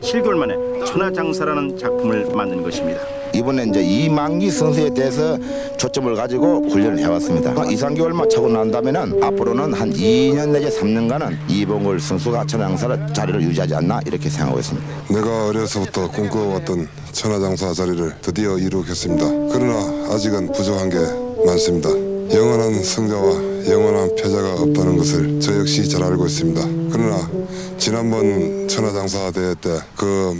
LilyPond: \new Staff \with { instrumentName = "tuba" } { \time 4/4 \tempo 4 = 66 b4 fis4 b4 cis'4 | d'4 b4 cis'4 d'4 | b4 a4 g4 a4 | d1~ |
d1~ | d4 d'4. cis'8 b8 a8 | g8 a8 fis8 g8 a4 d4~ | d4 e4 fis4 g4 | }